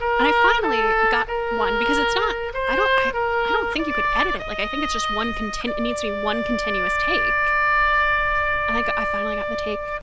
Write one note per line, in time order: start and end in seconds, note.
0.00 0.62 A#4
0.62 1.24 A4
1.27 2.52 A#4
2.53 3.13 C5
3.13 3.76 A#4
3.78 4.38 D5
4.38 5.63 D#5
5.66 10.01 D5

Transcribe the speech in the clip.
And I finally got one because it's not I don't I I don't think you could edit it. Like I think it's just one continu- it needs to be one continuous take. And I got, I finally got the take.